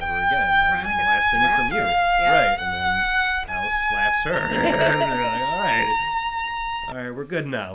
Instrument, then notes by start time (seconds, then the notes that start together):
violin
0.00 G5
0.84 G#5
1.70 F5
2.57 F#5
3.47 G#5
4.32 A#5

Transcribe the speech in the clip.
ever again. I'm Veronica the last thing from you. Yeah. right? And then Alice slaps her. and they're like, all right, all right, we're good now.